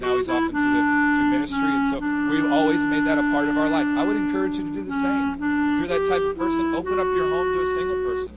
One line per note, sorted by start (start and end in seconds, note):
0.01 0.25 F#4
0.25 0.50 E4
0.51 1.48 D4
1.48 1.97 C#4
1.98 4.86 D4
4.86 5.35 C#4
5.38 5.86 D4
5.88 6.35 G4
6.35 6.82 E4
6.82 8.27 F#4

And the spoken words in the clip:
now he's off into the to ministry, and so we've always made that a part of our life. I would encourage you to do the same. If you're that type of person, open up your home to a single person.